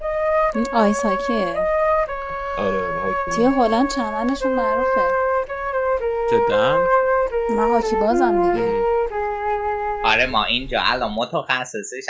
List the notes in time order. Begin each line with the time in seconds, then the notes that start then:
0.00 D#5
0.53 C#5
1.54 D#5
2.07 C#5
4.40 C5
5.48 C#5
5.73 C5
6.00 A#4
6.50 C5
7.30 A#4
7.82 A4
8.10 F4
8.56 A#4
9.10 G#4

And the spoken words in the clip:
این آیس هاکیه. آره آره هاکی توی هلند چمنشون معروفه. جدا؟ من هاکی بازم دیگه. ام. آره ما اینجا الان متخصصش